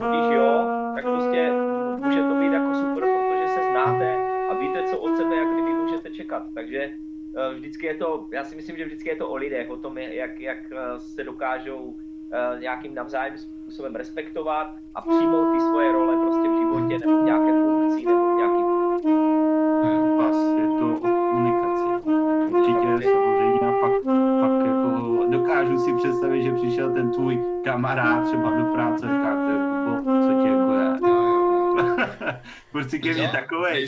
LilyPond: \new Staff \with { instrumentName = "saxophone" } { \time 4/4 \tempo 4 = 60 ais4 b4 cis'4 fis'4~ | fis'4 e'4 dis'2~ | dis'1~ | dis'2. e'4~ |
e'4 dis'4 f'4 dis'4~ | dis'4 f'4 dis'8 f'8 g'4 | c'4 f'2. | dis'4 cis'4 c'4 f'4 | }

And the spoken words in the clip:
když jo, tak prostě může to být jako super, protože se znáte a víte, co od sebe jak kdyby můžete čekat. Takže Eh, vždycky je to, já si myslím, že vždycky je to o lidech, o tom, jak, jak eh, se dokážou eh, nějakým navzájem způsobem respektovat a přijmout ty svoje role prostě v životě nebo v nějaké funkci nebo v nějaké funkci. Pas je to o komunikaci, no. Určitě, samozřejmě, a pak, pak jako dokážu si představit, že přišel ten tvůj kamarád třeba do práce a říká, to je Kubo, co ti jako je. Jo, jo, jo. Prostě ke mně takovej.